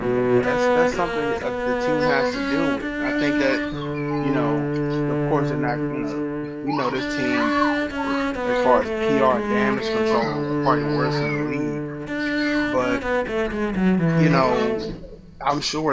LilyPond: \new Staff \with { instrumentName = "cello" } { \time 4/4 \tempo 4 = 129 b,4 b4 ais4 b4~ | b4 cis'4 d'2 | d1~ | d2. d'4~ |
d'4 cis'4 b4 a4 | gis4 a4 d2~ | d2 d'4. cis'8 | b8 a8 gis8 fis8 e4 a4 | }